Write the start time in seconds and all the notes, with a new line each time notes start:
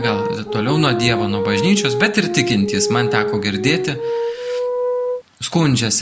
0.00 A#4
0.45 G#4
0.66 F#4
0.87 F4
1.29 A#4
1.72 G#4
2.18 F4
2.58 G#4
3.49 F#4
3.92 A#4
4.34 B4